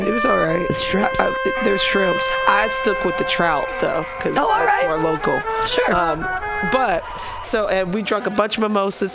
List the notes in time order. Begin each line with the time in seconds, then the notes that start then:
0.00 D5
0.47 C5
4.45 G4
4.94 A4
5.19 G#4
5.44 A4
5.69 B4
5.90 E4
6.20 F#4
6.40 G#4